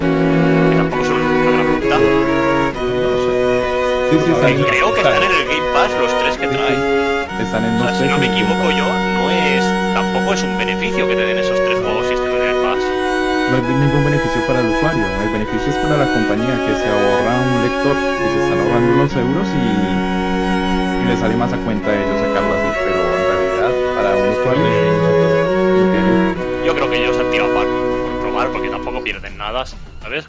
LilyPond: <<
  \new Staff \with { instrumentName = "violin" } { \time 4/4 \tempo 4 = 66 fis'4 b'4 cis''4 dis''4~ | dis''4 cis''4 dis''4 f''4 | fis''1 | cis''4 dis''4 fis''4 gis''4~ |
gis''4 fis''4 gis''2~ | gis''4 fis''2. | e''2 dis''4 cis''4~ | cis''4 b'2. | }
  \new Staff \with { instrumentName = "violin" } { \time 4/4 cis'4 fis'4 gis'8 ais'8 b'4~ | b'4 cis''4 b'8 ais'8 gis'4 | ais'1~ | ais'4 b'2.~ |
b'2 dis''4 cis''4~ | cis''8 b'8 ais'2. | b'4 cis''4 b'2 | ais'4 fis'2. | }
  \new Staff \with { instrumentName = "viola" } { \time 4/4 ais4 b4 e'4 fis'4~ | fis'2. cis'4~ | cis'1 | fis'2. e'4~ |
e'4 fis'2. | f'4 cis'2.~ | cis'4 fis'2 gis'4 | fis'8 e'8 dis'2. | }
  \new Staff \with { instrumentName = "cello" } { \time 4/4 e4 dis4 cis4 b,4 | b4 ais4 b4 cis'4 | fis1~ | fis4 b4 dis'4 e'4~ |
e'4 dis'4 cis'8 b8 cis'4 | cis4 fis2. | gis4 ais4 b4 e4 | fis4 b,2. | }
>>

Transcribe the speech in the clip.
Que tampoco es una gran ventaja. No, no lo sé. Sí, sí, lo Creo que Están. en el Game Pass los tres que sí, trae. Están en O sea, si no me equivoco yo, no es. Tampoco es un beneficio que te den esos tres No. juegos si están en el Pass. No hay ningún beneficio para el usuario. El beneficio es para la compañía que se ahorra un lector y se están ahorrando unos euros y, y le sale más a cuenta a ellos sacarla así. Pero en realidad, para un Es que no usuario, tiene ningún sentido. no tiene. Yo creo que ellos han tirado par- por probar, porque tampoco pierden nada, ¿sabes?